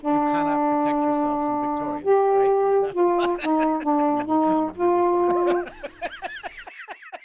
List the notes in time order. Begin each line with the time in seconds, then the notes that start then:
0.00 D4
2.02 G4
2.91 F4
3.41 D#4
3.82 D4
4.25 D#4
4.74 F4